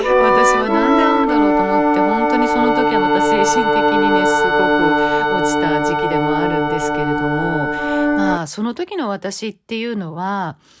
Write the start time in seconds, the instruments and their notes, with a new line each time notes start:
0.00 bassoon B3, saxophone F#4 B4, oboe D5
0.64 bassoon C#4, saxophone E4 A4, oboe E5
1.25 bassoon D4, saxophone D4, oboe F#5
2.52 bassoon D3
7.76 bassoon D4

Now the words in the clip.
私はなんで会うんだろうと思って本当にその時はまた精神的にねすごく落ちた時期でもあるんですけれども。まあその時の私っていうのは